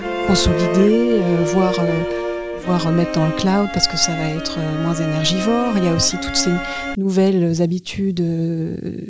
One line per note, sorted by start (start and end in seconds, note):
0.00 0.87 A3
0.00 2.60 F4
0.00 0.90 C5
0.00 0.44 F5
0.44 0.87 D#5
0.88 2.62 A#3
0.88 2.62 A#4
0.88 2.63 D5
2.60 3.49 C4
2.60 3.46 D#4
2.60 6.95 G#4
2.60 3.49 D#5
3.46 4.33 C#4
3.46 5.23 C#4
3.46 4.36 F5
4.35 6.09 D#4
4.35 6.09 D#5
5.23 6.10 C4
6.09 6.95 C#4
6.09 6.95 F5